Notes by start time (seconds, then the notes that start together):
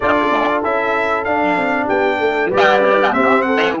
0.00 D4 F4 A4 D5
0.63 C#4 E4 E5
1.24 D4 F5
1.56 C4
1.86 B3 G4 G5
2.18 A3 A4
2.47 G3 G4 B4 D5
3.12 C4 G4 E5
3.42 A4 F#5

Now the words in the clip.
cái đó phải mổ dạ. Thứ ba nữa là nó teo